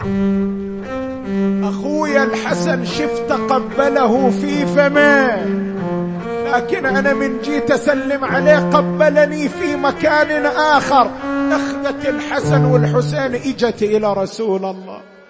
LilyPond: \new Staff \with { instrumentName = "double bass" } { \time 4/4 \tempo 4 = 145 g2 c'4 g4~ | g4 a4 f4 ais4 | a4 ais4 g4 f4 | a4 g4 f4 ais4~ |
ais8 g8 a4 ais4 c'4 | f2. f'4 | e'4 b4 c'4 cis'4~ | cis'4 d'4 d2 | }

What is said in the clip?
أخويا الحسن شفت قبله في فمه. لكن أنا من جيت أسلم عليه قبلني في مكان آخر. أخذت الحسن والحسين إجت إلى رسول الله.